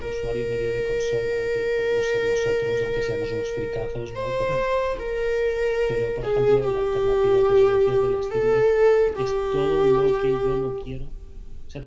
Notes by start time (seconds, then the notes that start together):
0.00 A#4
4.15 C5
4.98 A#4
6.22 G#4
6.64 G4
8.30 A4
9.15 G4